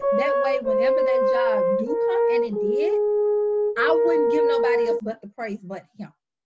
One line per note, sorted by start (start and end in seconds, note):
0.00 0.62 C#5
0.64 1.86 C5
1.86 2.48 A#4
2.51 3.75 G#4
3.75 5.00 A#4